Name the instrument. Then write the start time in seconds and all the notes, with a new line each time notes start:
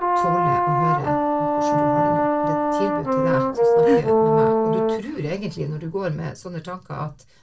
trombone
0.00 F4
1.04 D4
3.04 C4
3.54 A#3
4.02 A3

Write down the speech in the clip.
tåler å høre om hvordan du har det nå. Det er et tilbud til deg til å snakke med meg. Og du tror egentlig når du går med sånne tanker at